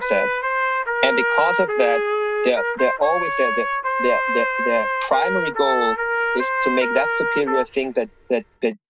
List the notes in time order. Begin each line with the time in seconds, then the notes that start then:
0.00 B4
0.42 C5
0.86 A#4
1.68 G#4
2.55 A#4
2.78 C5
3.01 C#5
3.83 C5
5.11 A#4
5.54 A4
5.97 A#4
6.39 C5
6.80 A#4
7.46 A4